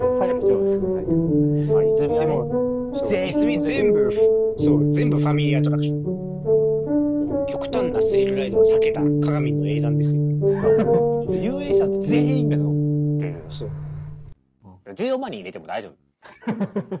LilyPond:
\new Staff \with { instrumentName = "tuba" } { \time 4/4 \tempo 4 = 144 b4 g4 fis8 e8 d4 | a4 ais4 b4 cis'4 | d'4 gis4 a4 d4~ | d2~ d8 fis4 a8~ |
a8 d'4 cis'4 b8 a8 g8~ | g8 a4 d2~ d8~ | d4 g8 a8 ais4 fis4 | g4 d2. | }